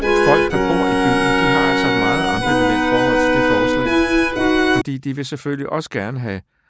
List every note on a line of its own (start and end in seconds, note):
0.00 0.48 G#3
0.00 0.50 F4
0.00 0.50 B4
0.00 0.49 G#5
0.49 2.43 F#3
0.49 2.42 C#4
0.49 2.40 A#4
0.49 3.84 F#5
2.40 3.85 B3
2.40 3.86 D#4
2.40 4.80 B4
3.84 4.33 E4
3.84 4.34 E4
3.84 4.32 G#5
4.36 4.82 D#4
4.36 4.82 F#4
4.36 4.82 F#5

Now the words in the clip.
folk, der bor i byen, de har altså et meget ambivalent forhold til det forslag, fordi de vil selvfølgelig også gerne have,